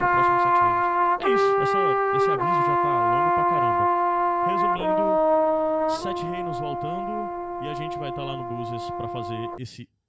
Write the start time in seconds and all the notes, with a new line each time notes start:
0.00 F4
1.23 G4
2.38 F4
4.80 D#4
5.99 F4